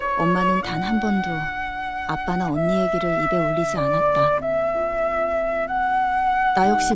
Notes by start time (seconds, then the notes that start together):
0.00 C#5
0.62 F#5
2.54 E5
3.76 D5
4.40 E5
5.67 F#5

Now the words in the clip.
엄마는 단한 번도 아빠나 언니 얘기를 입에 올리지 않았다. 나 역시